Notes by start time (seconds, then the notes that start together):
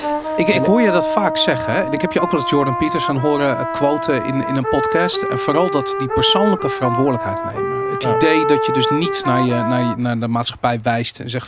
0.00 D4
0.22 D#4
2.17 F4
3.16 E4
4.62 A4
5.12 G4
6.09 A4
6.58 G4
6.82 F4
7.05 E4
7.55 G4
8.03 A4
9.01 G4
9.23 F4
9.49 E4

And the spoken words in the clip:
Ik, ik hoor je dat vaak zeggen. Hè? En ik heb je ook wel eens Jordan Peterson horen eh, quoten in, in een podcast. En vooral dat die persoonlijke verantwoordelijkheid nemen. Het Ja. idee dat je dus niet naar, je, naar, je, naar de maatschappij wijst en zegt